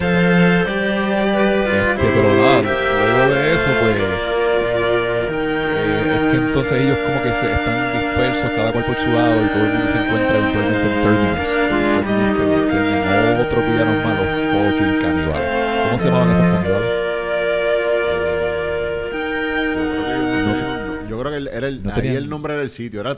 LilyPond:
<<
  \new Staff \with { instrumentName = "violin" } { \time 4/4 \tempo 4 = 91 f''4 d''2 c''4 | e''4 f''4 d''2 | g''2 f''2~ | f''4~ f''16 g''2~ g''8.~ |
g''16 f''2 dis''4 f''8.~ | f''16 g''2. f''8.~ | f''16 dis''4 d''2~ d''8.~ | d''4 g''4 fis''2 | }
  \new Staff \with { instrumentName = "clarinet" } { \time 4/4 c''2 b'4 g'4 | c''2 ais'2~ | ais'1~ | ais'2.~ ais'16 c''8.~ |
c''4~ c''16 ais'8 f'8 g'4 ais'8.~ | ais'2.~ ais'16 c''8.~ | c''16 a'4 ais'2~ ais'8.~ | ais'1 | }
  \new Staff \with { instrumentName = "cello" } { \time 4/4 a'4 g'4. f'8 e'4 | g'4 f'2. | dis'2 d'2~ | d'4~ d'16 dis'2~ dis'8.~ |
dis'4~ dis'16 d'4 dis'4. d'16~ | d'16 dis'2. c'8.~ | c'16 f'2.~ f'8.~ | f'4 dis'2. | }
  \new Staff \with { instrumentName = "cello" } { \time 4/4 f4 g2 c4 | ais4 a4 ais4 ais,4 | dis2 ais2~ | ais4~ ais16 dis'4 d'4 c'8. |
ais16 gis4 ais8 gis8 g8 dis8 ais8.~ | ais16 dis2 dis'4 a8.~ | a16 f4 ais2~ ais8.~ | ais4 dis'2. | }
>>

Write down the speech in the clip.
Exacto. Este, pero nada, luego de eso, pues. Eh, es que entonces ellos como que se están dispersos, cada cual por su lado, y todo el mundo se encuentra eventualmente en Terminus, donde en Terminus te enseñan otros villanos malos, fucking caníbales. ¿Cómo se llamaban esos caníbales? Eh, Yo creo que ellos no, No tenían te- un... no- Yo creo que el- era el, no ahí tenían- el nombre del sitio, era